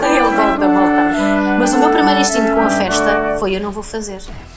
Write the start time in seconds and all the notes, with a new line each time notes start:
0.00 B3 E4 D5 G5
0.31 C#4 E5
0.55 D4 A4 F#5
1.12 G3 B4 E5
1.43 F#5
1.61 G5
1.71 A3 A4 F#5
2.01 G3
2.28 A3 C#4 E5
2.56 G2 G4
2.83 D3 A3 F#4 D5